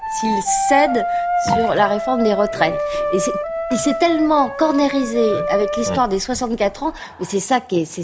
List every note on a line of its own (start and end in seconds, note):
0.00 0.43 A5
0.44 0.86 G5
0.86 1.72 F5
1.73 2.58 E5
2.58 3.43 D5
3.43 4.29 E5
4.33 5.13 C#5
5.13 5.99 D5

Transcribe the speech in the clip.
s'il cède sur la réforme des retraites. Et c'est il s'est tellement cornérisé avec l'histoire des 64 ans, mais c'est ça qui est, c'est